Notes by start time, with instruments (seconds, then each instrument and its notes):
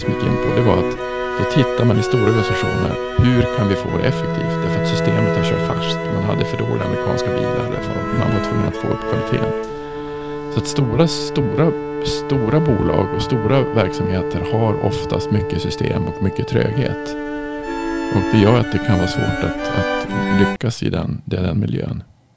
0.00 cello B2, viola D#4, violin F#4 B4
0.94 cello B3, viola F#4, violin B4 D#5
1.94 cello A#3, violin C#5 F#5
2.88 cello B3, violin B4 D#5
3.87 cello E3, viola G#4, violin E5
6.76 cello B3, viola F#4, violin D#5
7.73 cello G#3, viola E4, violin E5
8.71 cello A3, violin A4 C#5
9.67 cello D3, viola D4, violin F#5
16.72 cello D4
17.62 cello C#4, viola E4, violin A5
18.60 viola D4, cello D4, violin F#5
19.09 cello C#4
19.57 cello B3, violin D5 G5
20.06 cello G3, violin B4 F#5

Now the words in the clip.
som gick in på, det var att då tittar man i stora organisationer, hur kan vi få det effektivt? Därför att systemet har kört fast. Man hade för dåliga amerikanska bilar, man var tvungen att få upp kvaliteten. Så att stora, stora, stora bolag och stora verksamheter har oftast mycket system och mycket tröghet. Och det gör att det kan vara svårt att, att lyckas i den, den miljön.